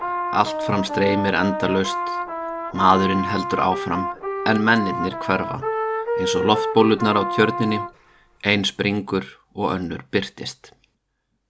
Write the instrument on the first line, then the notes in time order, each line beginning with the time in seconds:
trombone
0.00 F4
0.43 D#4
0.88 D4
1.35 D#4
1.83 F4
2.27 E4
2.75 F4
3.70 G4
3.91 F4
4.22 G4
4.65 F4
5.11 E4
5.61 A4
6.06 A#4
6.52 A4
6.76 G4
6.99 F4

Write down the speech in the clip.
allt fram streymir endalöst, Maðurinn heldur áfram en mennirnir hverfa eins og loftbólurnar á tjörninni, einn springur og önnur byrtist.